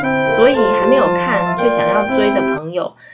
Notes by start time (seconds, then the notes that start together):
0.00 C4 E4 C5 G5
0.27 A#3
0.53 A3 F4 A5
0.80 G3
1.06 F3
1.30 D5
1.45 E5
1.57 A#3 D5 G5
2.07 C4 E4 C5
2.33 G4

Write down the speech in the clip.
所以还没有看却想要追的朋友，